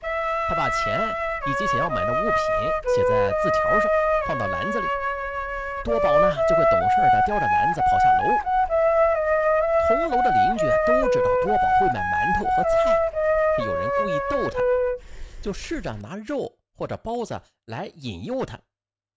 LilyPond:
\new Staff \with { instrumentName = "flute" } { \time 4/4 \tempo 4 = 128 e''2. cis''4 | dis''2 b'4 dis''4~ | dis''4 cis''2.~ | cis''8 d''4 e''4 fis''4 gis''8~ |
gis''8 fis''4 gis''8 fis''8 e''4 dis''8~ | dis''8 e''4 fis''4 dis''4 b'8~ | b'8 fis''4 gis''4 fis''8 e''4 | dis''4 cis''2 b'4 | }